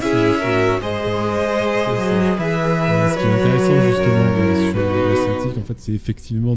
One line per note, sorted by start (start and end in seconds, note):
0.00 0.79 C#4
0.00 0.41 E4
0.00 0.39 G#4
0.00 0.80 E5
0.39 0.81 F#4
0.39 0.79 A#4
0.80 1.97 G#3
0.80 3.15 G#4
0.80 2.37 C5
0.80 2.39 D#5
1.97 2.37 F#3
2.37 3.17 E3
2.37 3.95 B4
2.37 3.16 E5
3.15 3.96 F#3
3.15 4.33 F#4
3.15 4.73 C#5
3.96 4.75 F#2
3.96 4.74 A#4
4.36 4.75 E4
4.73 5.56 B2
4.73 5.54 D#4
4.73 5.52 F#4
4.73 5.52 B4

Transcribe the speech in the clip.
si, euh, je me permets de te couper, c'est. Euh, ce qui est intéressant justement sur la Grèce antique, en fait, c'est effectivement